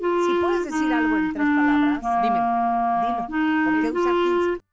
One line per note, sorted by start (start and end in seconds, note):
0.00 0.65 F4
0.68 1.33 D#4
1.34 2.00 D4
2.00 3.28 A#3
3.28 3.91 D#4
3.91 4.57 F4